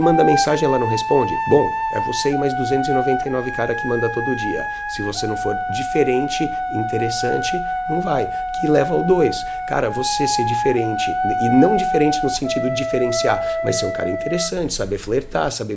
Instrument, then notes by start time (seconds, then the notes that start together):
flute
0.00 G5
0.47 A5
2.30 F#5
3.25 G#5
5.13 F#5
9.82 G#5
10.74 F#5
12.42 E5